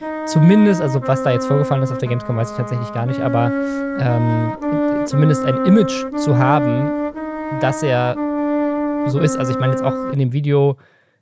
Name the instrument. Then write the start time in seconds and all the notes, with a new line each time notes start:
bassoon
0.00 D#4
1.00 C4
2.04 G#3
3.04 C#4
4.06 D#4
4.60 D4
5.09 C4
6.11 D4
7.13 D#4
8.14 D4
9.13 C4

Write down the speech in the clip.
zumindest, also was da jetzt vorgefallen ist auf der Gamescom, weiß ich tatsächlich gar nicht, aber ähm, zumindest ein Image zu haben, dass er so ist. Also ich meine jetzt auch in dem Video,